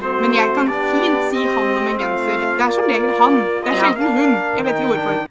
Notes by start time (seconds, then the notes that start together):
0.00 A3 C4 F#4 C5
0.65 B3 D4 G4 D5
1.31 C4 D#5
1.98 A3 F4 F5
2.63 A#3 D5
3.62 C4 D#5
3.95 D4 A#4 F5
4.59 D#3 D#4 G5
4.94 D4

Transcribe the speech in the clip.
Men jeg kan fint si 'han' om en genser. Det er som regel 'han'. Det er Ja. sjelden 'hun'. Jeg vet ikke hvorfor.